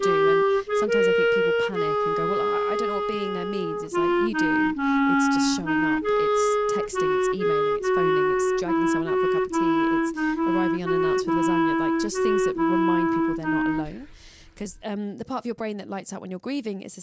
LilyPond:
\new Staff \with { instrumentName = "clarinet" } { \time 4/4 \tempo 4 = 139 g'4. gis'8 ais'2 | gis'1~ | gis'4 f'4 dis'4 cis'4~ | cis'4 dis'4 gis'2 |
fis'4 gis'4 fis'2 | e'4 fis'4 e'4. dis'8 | e'4 fis'4 e'2 | fis'4 e'2 dis'4 | }